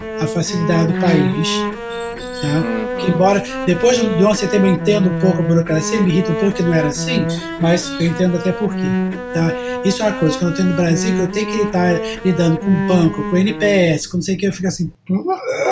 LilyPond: \new Staff \with { instrumentName = "cello" } { \time 4/4 \tempo 4 = 138 a4 gis4 fis4 gis4 | ais4 b2. | c'8 b8 a4 b4 e4~ | e4 gis4 a4 b4 |
e4 e'8 dis'8 cis'8 b8 ais4 | fis4 b2 c'4 | cis'4 fis4 gis4 a4 | ais4 g4 gis4 dis4 | }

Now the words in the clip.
a facilidade do país. Tá? Uhum. Que embora depois do 11 de setembro eu entendo um pouco a burocracia, me irrita um pouco que não era assim, mas eu entendo até por quê. Tá? Isso é uma coisa, quando eu estou no Brasil, que eu tenho que estar lidando com banco, com NPS, com não sei o que, eu fico assim.